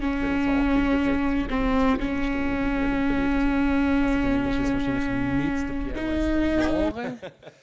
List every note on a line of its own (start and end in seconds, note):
0.00 1.48 C#4
1.49 1.99 C4
1.99 5.92 C#4
5.95 6.91 D#4